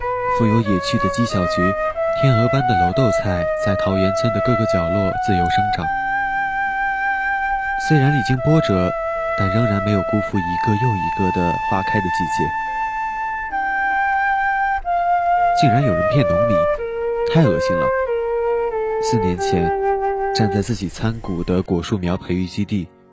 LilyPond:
\new Staff \with { instrumentName = "flute" } { \time 4/4 \tempo 4 = 93 b'4 cis''4 dis''4 e''4 | fis''8 e''8 dis''4 e''2 | fis''4 g''2.~ | g''4 e''2. |
a''1~ | a''4 g''2 f''4~ | f''8 dis''8 d''4 ais'4 c''4 | ais'4 a'4 g'2 | }